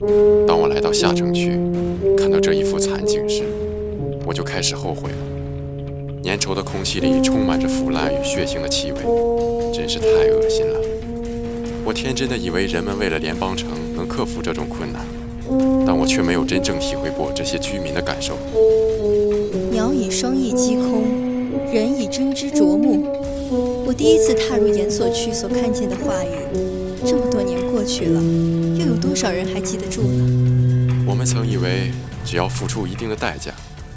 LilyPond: \new Staff \with { instrumentName = "tuba" } { \time 4/4 \tempo 4 = 60 gis4 f4 g4 gis4 | cis2. c'4 | cis'4 ais4 a4 ais4~ | ais2.~ ais8 c'8~ |
c'8 cis'2 a8 gis8 fis8~ | fis8 b4 cis'4 d'8 cis'8 b8 | a8 gis8 ais8 b8 cis'8 fis8 b4 | e4 fis4 b,2 | }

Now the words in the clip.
当我来到下城区，看到这一副惨景时，我就开始后悔了。粘稠的空气里充满着腐烂与血腥的气味，真是太恶心了。我天真的以为人们为了联邦城能克服这种困难，但我却没有真正体会过这些居民的感受。鸟以双翼击空，人以真知灼目。我第一次踏入研所区所看见的话语，这么多年过去了，又有多少人还记得住呢？我们曾以为只要付出一定的代价，